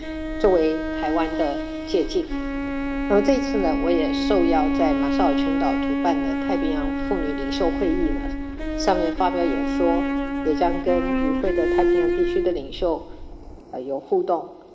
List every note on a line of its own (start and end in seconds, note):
0.00 2.28 D#4
2.28 8.56 C#4
8.58 9.16 D#4
9.16 10.85 C#4
10.85 11.42 C4
11.45 12.59 F4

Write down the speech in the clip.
作为台湾的借鉴。那么这次呢，我也受邀在马绍尔群岛主办的太平洋妇女领袖会议呢，上面发表演说，也将跟与会的太平洋地区的领袖呃有互动